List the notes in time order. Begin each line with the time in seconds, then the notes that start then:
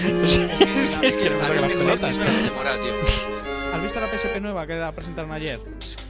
0.00 F3 F4 G#4 D5
0.46 G3 D#4 A#4 D#5
0.98 G#3 G#4 C5
1.45 G3 F4 C#5
1.74 F3
1.96 G3 D#4 A#4 D#5
2.45 G#3 G#4 C5
3.42 C#4 C#5 F5
3.89 A#3 A#4 G5